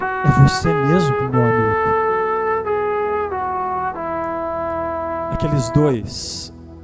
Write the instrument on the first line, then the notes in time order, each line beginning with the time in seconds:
trombone
0.00 F#4
0.64 G#4
1.32 A4
2.64 G#4
3.30 F#4
3.94 E4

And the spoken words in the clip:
É você mesmo, meu amigo. Aqueles dois,